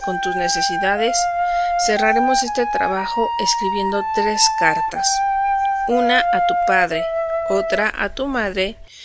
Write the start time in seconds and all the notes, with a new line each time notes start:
0.00 G5
0.95 F5
1.94 G5
2.45 G#5
2.95 A#5
3.93 A5
4.94 G5
5.89 F5
6.89 E5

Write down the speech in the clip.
con tus necesidades, cerraremos este trabajo escribiendo tres cartas. Una a tu padre, otra a tu madre